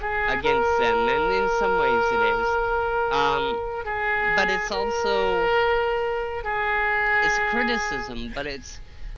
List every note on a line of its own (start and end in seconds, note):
0.00 0.43 G#4
0.43 3.85 A#4
3.85 4.70 G#4
4.72 6.44 A#4
6.44 8.15 G#4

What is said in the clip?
against them. And in some ways it is. Um, but it's also. It's criticism, but it's.